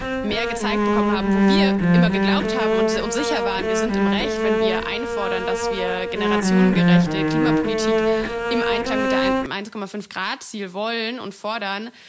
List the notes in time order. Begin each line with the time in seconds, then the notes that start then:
0.00 C4
0.32 A#3
0.60 G#3
1.18 G3
1.80 F3
2.09 G3
2.42 A3
2.99 A#3
3.61 A3
3.88 G3
4.22 A3
4.80 A#3
6.15 G#3
6.42 F#3
6.75 F3
7.05 D#3
7.64 A3
8.26 A#3
8.85 C4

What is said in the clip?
mehr gezeigt bekommen haben, wo wir immer geglaubt haben und uns sicher waren, wir sind im Recht, wenn wir einfordern, dass wir generationengerechte Klimapolitik im Einklang mit der 1,5 Grad Ziel wollen und fordern.